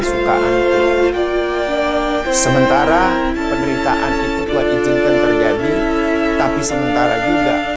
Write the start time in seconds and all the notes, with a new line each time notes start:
0.00 A3 F4 C5 F5
1.12 A#3 D5 G5
1.67 D4
2.24 C4 E4 C5
2.77 A#4
3.34 C#4 A4 A5
4.47 D4 F4 D5
5.55 C#4 E4 E5
6.67 D4 F5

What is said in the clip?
kesukaanku. Sementara penderitaan itu Tuhan izinkan terjadi, tapi sementara juga